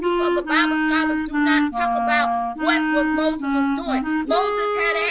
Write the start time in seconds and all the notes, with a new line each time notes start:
0.00 F4
0.44 D#4
1.29 D4
1.71 A#3
2.55 D#4
3.38 C#4
3.84 C4
4.01 D#4
4.27 G#4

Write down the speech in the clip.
people of the Bible scholars do not talk about what what Moses was doing. Moses had